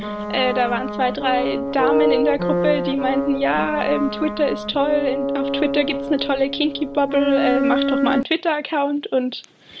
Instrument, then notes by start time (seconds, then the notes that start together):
bassoon
0.00 G#3
1.17 C#3
1.76 D#3
2.39 F3
2.95 C#3
3.55 G#3
4.72 C#3
7.06 C#4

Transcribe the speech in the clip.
äh, da waren zwei, drei Damen in der Gruppe, die meinten, ja, ähm, Twitter ist toll, in, auf Twitter gibt's eine tolle Kinky-Bubble, äh, mach doch mal einen Twitter-Account und